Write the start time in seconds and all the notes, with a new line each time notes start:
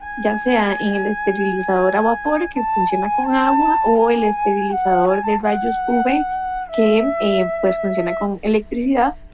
0.00 G#5
2.54 A5
2.88 G#5
3.24 A5
3.98 G#5
4.71 F#5
5.07 G#5
5.23 A5
5.42 F#5
6.68 E5